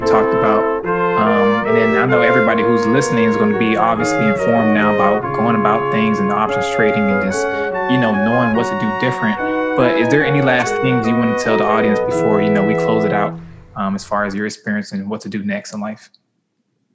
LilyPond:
<<
  \new Staff \with { instrumentName = "trumpet" } { \time 4/4 \tempo 4 = 144 a'2 c''4 d''4 | e''4 f''4 cis''2~ | cis''4. f''4 dis''4.~ | dis''8 cis''2. f''8~ |
f''4. fis''4 a''4 gis''8~ | gis''8 ais''2 fis''4 gis''8~ | gis''8 fis''2 dis''4.~ | dis''4 e''2. | }
  \new Staff \with { instrumentName = "horn" } { \time 4/4 e'2 a'4 ais'4~ | ais'4 c''4 ais'2~ | ais'4 c''8 cis''2 c''8~ | c''8 gis'2. cis''8~ |
cis''1~ | cis''2~ cis''8 b'4.~ | b'8 cis''4 ais'4 b'4 fis'8 | b'8 a'8 gis'2. | }
  \new Staff \with { instrumentName = "trombone" } { \time 4/4 c'2 f'2 | g'4 f'2.~ | f'8 fis'4 gis'4 ais'8 fis'8 dis'8 | f'16 fis'16 f'2. gis'8~ |
gis'4. cis'4 fis'4. | f'8 fis'2. e'8 | dis'8 cis'4 fis'2 dis'8 | b1 | }
  \new Staff \with { instrumentName = "tuba" } { \time 4/4 a2 f4 ais4 | a8 g8 a4 ais4 b8 ais8 | gis8 fis8 f8 dis8 cis8 fis8 dis8 gis8~ | gis8 cis2. cis'8~ |
cis'4 b8 a8 gis8 fis4 cis'8~ | cis'8 fis2 dis'4 e'8~ | e'8 ais4 gis8 fis8 b4 a8 | gis8 fis8 e2. | }
>>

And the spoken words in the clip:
talked about. Um, and then I know everybody who's listening is going to be obviously informed now about going about things and options trading and just, you know, knowing what to do different. But is there any last things you want to tell the audience before, you know, we close it out um, as far as your experience and what to do next in life?